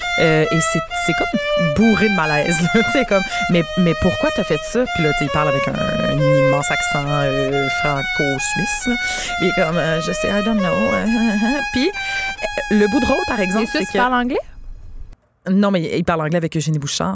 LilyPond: \new Staff \with { instrumentName = "violin" } { \time 4/4 \tempo 4 = 136 f''4 e''4 f''4 d''4 | g''4 gis''8 g''8 f''4 g''8 f''8 | dis''2. f''4 | cis''4 dis''4 c''4 f''4 |
dis''4 f''4 fis''4 gis''4 | fis''4 f''4 dis''2 | cis''4 gis''2 g''4 | gis''1 | }